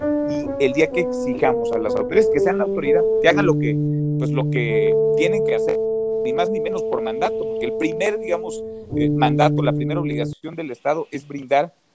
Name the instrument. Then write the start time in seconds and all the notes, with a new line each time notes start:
tuba
0.00 D4
0.45 C#4
0.91 B3
1.42 A#3
1.86 B3
2.12 A3
2.35 G3
2.84 A3
3.27 D3
4.68 A3
8.92 D3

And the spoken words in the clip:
y el día que exijamos a las autoridades que sean la autoridad, que hagan lo que, pues lo que tienen que hacer, ni más ni menos por mandato, porque el primer, digamos, eh, mandato, la primera obligación del Estado es brindar